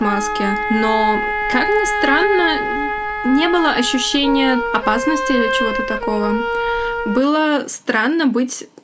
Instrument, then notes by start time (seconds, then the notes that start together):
oboe
0.00 G#4
4.22 A#4
4.82 C5
6.01 A#4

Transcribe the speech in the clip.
маске. Но, как ни странно, не было ощущения опасности или чего-то такого. Было странно быть